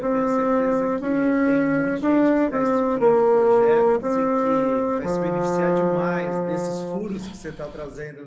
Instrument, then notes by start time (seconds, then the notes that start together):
bassoon
0.00 C4
1.00 C#4
2.01 D4
2.51 C4
2.99 A#3
4.01 C4
5.02 F3